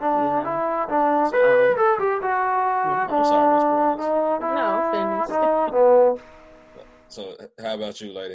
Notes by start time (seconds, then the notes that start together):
0.00 D4
0.44 E4
0.88 D4
1.32 B4
1.76 A4
1.99 G4
2.21 F#4
3.09 D4
3.97 D#4
4.40 E4
5.29 D#4
5.71 B3